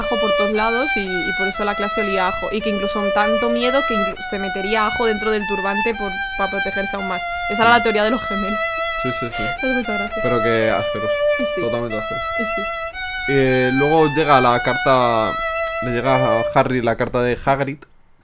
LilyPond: \new Staff \with { instrumentName = "violin" } { \time 4/4 \tempo 4 = 116 d''4 g''4 fis''4 e''4~ | e''4 d''2 e''4 | fis''2~ fis''8 a''4 g''8~ | g''4. f''2 e''8~ |
e''2 f''8 g''8 f''8 e''8~ | e''8 d''2~ d''8 e''4~ | e''4 fis''4 g''4 a''8 g''8 | fis''4 e''2 d''4 | }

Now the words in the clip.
ajo por todos lados y, y por eso la clase olía a ajo. Y que incluso tanto miedo que se metería ajo dentro del turbante por, para protegerse aún más. Esa era la teoría de los gemelos. Sí, sí, sí. Hace mucha gracia. Pero que asqueroso. Sí, Totalmente asqueroso. sí. Eh, luego llega la carta. Le llega a Harry la carta de Hagrid.